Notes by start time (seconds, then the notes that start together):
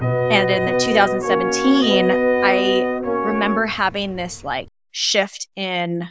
0.00 B2 B3 F#4 D#5
0.64 B3
1.21 A#3 C#4 C#5
1.81 B3 D#5
3.03 A#3 C#4 C#5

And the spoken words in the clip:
And in the 2017, I remember having this like shift in